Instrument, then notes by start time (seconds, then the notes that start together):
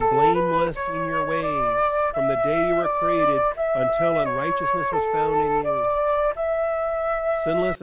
flute
0.00 A4
0.34 B4
0.75 C#5
1.42 D5
2.13 E5
2.83 D5
3.56 E5
4.25 C#5
4.92 A4
5.63 D5
6.35 E5